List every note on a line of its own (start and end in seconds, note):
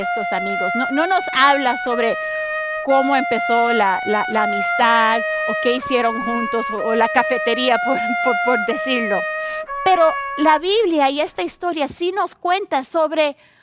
0.00 0.91 F5
0.91 1.88 F#5
1.90 2.86 D#5
2.89 3.85 F5
3.85 4.33 F#5
4.34 4.81 F5
4.81 5.78 D#5
5.81 6.77 C#5
6.78 7.73 D#5
7.73 8.68 F5
8.68 9.65 D#5
9.66 10.63 C#5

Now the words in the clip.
estos amigos. No, nos habla sobre cómo empezó la, amistad o qué hicieron juntos o, la cafetería, por, por decirlo. Pero la Biblia y esta historia sí nos cuenta sobre